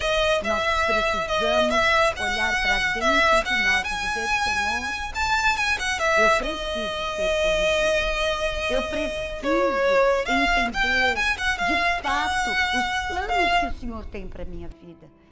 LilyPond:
\new Staff \with { instrumentName = "violin" } { \time 4/4 \tempo 4 = 140 dis''4 e''2 dis''4 | e''4 fis''2 e''4 | fis''4 gis''2. | a''4 gis''8 fis''8 e''4 dis''4~ |
dis''1~ | dis''2 cis''2 | f''4 g''4 gis''8 fis''8 f''4 | fis''2. f''4 | }